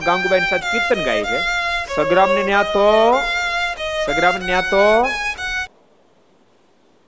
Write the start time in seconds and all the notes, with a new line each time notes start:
0.00 G5
0.61 F5
0.93 D#5
1.23 F5
1.87 C#5
2.51 D#5
3.12 F5
3.77 D#5
4.08 F5
4.40 F#5
5.03 G#5
5.37 F#5